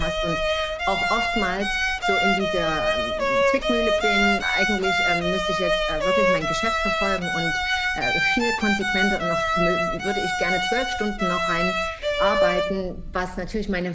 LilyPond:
\new Staff \with { instrumentName = "violin" } { \time 4/4 \tempo 4 = 150 dis''2 f''2 | fis''4 f''4 dis''2 | cis''4 dis''4 f''4 fis''4 | f''4 dis''2 cis''4 |
e''2 fis''2 | g''4 a''8 g''8 fis''4 e''4~ | e''4 fis''2. | e''2 d''2 | }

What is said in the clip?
hast und auch oftmals so in dieser ähm, Zwickmühle bin. Eigentlich ähm, müsste ich jetzt äh, wirklich mein Geschäft verfolgen und äh, viel konsequenter und noch würde ich gerne zwölf Stunden noch rein arbeiten, was natürlich meine